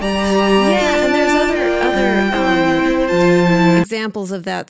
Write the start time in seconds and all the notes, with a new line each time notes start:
0.00 G3 G4 D5 A#5
0.77 D4 F4 A5
1.54 A#3 G5
1.94 G3
2.30 C4 E4 C5
3.07 F3 F4 A5
3.48 E4